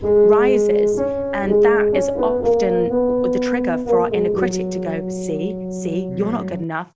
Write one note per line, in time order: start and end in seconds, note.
0.02 0.96 G#3
0.96 1.45 C#4
1.48 1.92 G#3
1.92 2.17 C#4
2.18 2.42 B3
2.43 2.90 A#3
2.90 3.86 B3
3.86 4.10 A#3
4.10 4.34 G#3
4.35 6.64 F#3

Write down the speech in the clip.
rises And that is often the trigger for our inner critic to go, see, see, mm. you're not hmm. good enough.